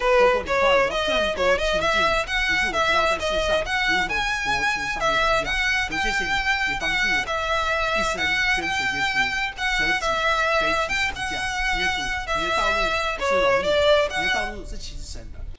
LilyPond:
\new Staff \with { instrumentName = "violin" } { \time 4/4 \tempo 4 = 132 b'4 cis''4 dis''4 cis''8 dis''8 | e''4 fis''4 e''4 dis''4 | fis''4 gis''2 e''4 | fis''4 g''2 fis''4 |
e''2 fis''4 g''4~ | g''4 fis''4 e''2 | g''8 fis''2~ fis''8 e''4~ | e''4 cis''4 d''4 fis''4 | }